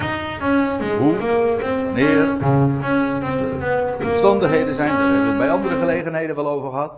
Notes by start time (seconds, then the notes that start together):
0.00 D#4
0.40 C#4
0.80 G#3
1.19 A#3
1.61 C4
2.00 C#4
2.41 C#3
2.82 C#4
3.21 C4
3.60 B3
4.03 A#3
4.42 C4
4.86 C#4
5.62 C4